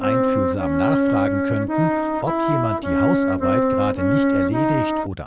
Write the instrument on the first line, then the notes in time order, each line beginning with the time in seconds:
bassoon
0.00 C4
0.56 C#4
1.67 D#4
2.26 E4
2.82 C#4
3.39 C4
3.95 C#4
4.51 D#4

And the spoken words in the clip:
einfühlsam nachfragen könnten, ob jemand die Hausarbeit gerade nicht erledigt oder